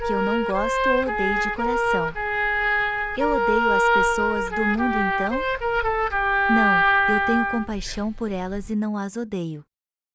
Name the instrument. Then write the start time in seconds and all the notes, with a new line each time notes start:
oboe
0.00 A#4
0.53 C5
1.06 G#4
1.57 A#4
2.15 G#4
3.19 A#4
4.50 G#4
4.78 G4
5.30 C5
5.60 A#4
5.83 A4
6.10 G4